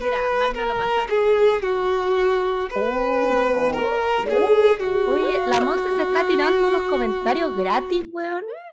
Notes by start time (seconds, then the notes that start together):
0.00 B4
0.54 A#4
1.09 G#4
1.62 F#4
2.70 B4
3.72 A#4
4.29 G#4
4.79 F#4